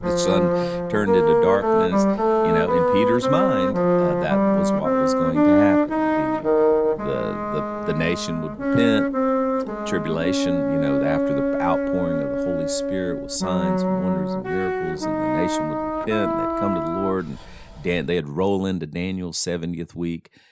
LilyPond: \new Staff \with { instrumentName = "bassoon" } { \time 4/4 \tempo 4 = 112 f2 ais4 a8 g8 | a4 b4 c'4 f4 | g4 c'4 d'4 dis'4 | dis4 gis2. |
cis'4 c'4 gis4 cis'4~ | cis'1~ | cis'4 fis2 fis'4 | dis'2 e'2 | }